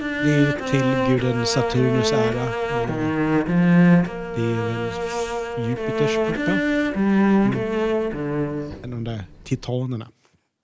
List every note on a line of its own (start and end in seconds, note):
0.00 0.58 D4
0.58 1.16 C4
1.20 1.75 A#3
1.75 2.32 A3
2.32 2.88 A#3
2.88 3.46 D#3
3.47 4.05 F3
4.05 5.76 A#3
5.76 6.34 A3
6.35 6.93 D4
6.94 7.52 G3
7.53 8.11 A3
8.12 8.70 D3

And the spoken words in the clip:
det är till guden Saturnus ära och det är väl Jupiters pappa. Mm. En av de där titanerna.